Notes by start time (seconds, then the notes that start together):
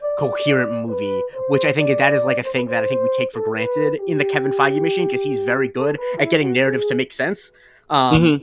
0.00 D5
0.88 B4
1.33 C5
1.77 D5
2.43 C5
2.55 B4
2.67 C5
3.34 A4
3.55 B4
3.98 G4
5.77 A4
5.97 B4
6.17 E4
6.41 F#4
6.63 G#4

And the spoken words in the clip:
coherent movie, which I think that is like a thing that I think we take for granted in the Kevin Feige machine because he's very good at getting narratives to make sense. Um, Mhm.